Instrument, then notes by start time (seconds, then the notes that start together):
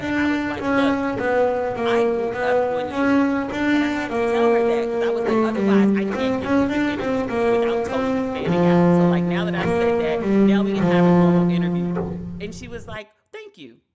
double bass
0.00 D4
0.59 C#4
1.19 B3
1.76 A#3
2.33 B3
2.90 C#4
3.51 D4
4.09 A#3
5.27 A3
5.55 G3
6.14 C4
6.43 C#4
6.69 D4
6.99 C4
7.29 A#3
7.87 C4
8.46 F3
9.64 A#3
10.22 G3
10.80 F3